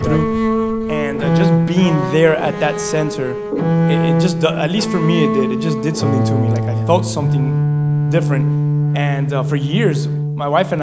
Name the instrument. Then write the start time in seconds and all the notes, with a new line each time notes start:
double bass
0.00 A3
1.21 E3
1.79 F#3
2.43 G#3
3.59 E3
4.81 A3
6.00 A2
7.19 D3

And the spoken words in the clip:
through. And uh, just being there at that center, it, it just, at least for me, it did. It just did something to me. Like I felt something different. And uh, for years, my wife and